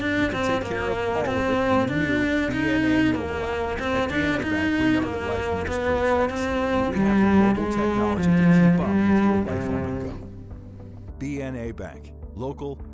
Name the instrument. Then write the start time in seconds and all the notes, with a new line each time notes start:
cello
0.00 D4
0.32 C4
0.62 A#3
1.26 C4
1.88 D4
2.51 D#4
3.15 A#3
3.79 C4
4.09 D4
4.42 D#4
5.02 A#3
5.67 B3
6.29 C4
6.94 G3
7.55 G#3
8.17 F3
8.84 G3
9.46 C3